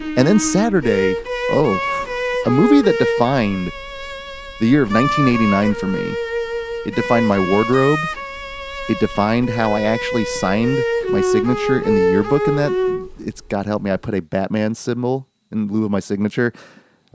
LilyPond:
\new Staff \with { instrumentName = "viola" } { \time 4/4 \tempo 4 = 147 dis'2 ais'4 b'4 | cis''4 b'4 gis'4 ais'4 | cis''1 | d''4 cis''8. b'16 ais'2~ |
ais'4 b'4 cis''4 dis''4 | cis''2. b'4~ | b'2 ais'4 fis'4 | gis'4 a'4 gis'4 fis'4 | }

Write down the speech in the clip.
And then Saturday, oh, a movie that defined the year of 1989 for me. It defined my wardrobe. It defined how I actually signed my signature in the yearbook. In that, it's God help me, I put a Batman symbol in lieu of my signature.